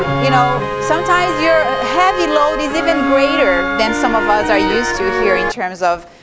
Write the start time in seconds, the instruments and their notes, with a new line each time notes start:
0.00 double bass C#3, cello G#4, flute C#5, oboe F5
0.57 double bass G#3, flute C5, oboe D#5
2.69 double bass C#4, flute C#5, oboe F5
3.82 double bass D4, cello F4, flute A#4
4.38 cello D#4, double bass D#4, oboe F#5
4.72 cello F4
4.94 double bass A#3, cello F#4, oboe C#5
5.25 cello F4, flute G#4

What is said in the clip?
you know, sometimes your heavy load is even greater than some of us are used to here in terms of